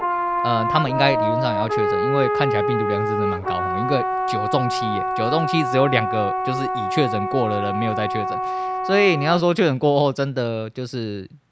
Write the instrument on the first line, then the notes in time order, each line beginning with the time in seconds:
trombone
0.00 F4
0.86 D#4
1.68 G#4
3.44 F#4